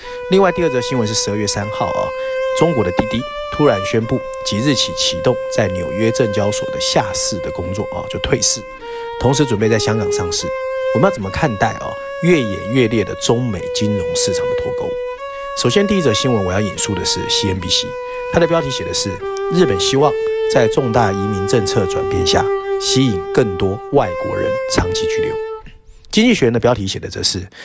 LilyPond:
\new Staff \with { instrumentName = "violin" } { \time 4/4 \tempo 4 = 75 b'2 c''2 | d''4 c''2.~ | c''2. ais'4 | gis'4 c''4 cis''2~ |
cis''4 b'2 cis''4~ | cis''4 ais'4 b'2 | g'4 a'4 g'2~ | g'2 c''4 a'4 | }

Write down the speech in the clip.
另外，第二则新闻是十二月三号啊，中国的滴滴突然宣布即日起启动在纽约证交所的下市的工作啊，就退市，同时准备在香港上市。我们要怎么看待啊？越演越烈的中美金融市场的脱钩。首先，第一则新闻我要引述的是 CNBC，它的标题写的是日本希望在重大移民政策转变下，吸引更多外国人长期居留。经济学人的标题写的则是